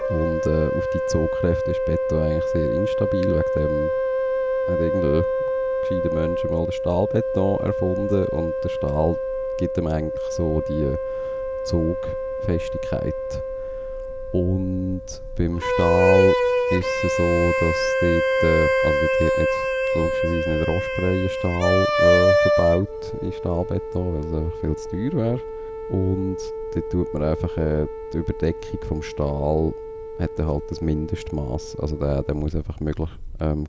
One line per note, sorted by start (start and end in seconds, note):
0.00 15.60 C5
15.60 16.80 B4
16.81 21.60 C5
21.60 22.80 D5
22.80 32.40 A4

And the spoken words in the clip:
Und äh, auf die Zugkräfte ist Beton eigentlich sehr instabil, wegen dem hat irgendein gescheiter Mensch mal den Stahlbeton erfunden und der Stahl gibt ihm eigentlich so die Zugfestigkeit. Und beim Stahl ist es so, dass dort, äh, also dort wird nicht, logischerweise nicht rostfreier Stahl äh, verbaut in Stahlbeton, weil es einfach viel zu teuer wäre. Und dort tut man einfach äh, die Überdeckung vom Stahl hat halt das Mindestmaß. Also der, der muss einfach möglich ähm,